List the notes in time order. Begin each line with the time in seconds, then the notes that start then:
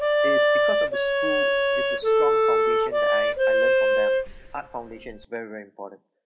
0.00 D5
0.91 C#5
2.02 A4
2.91 D5
3.36 C5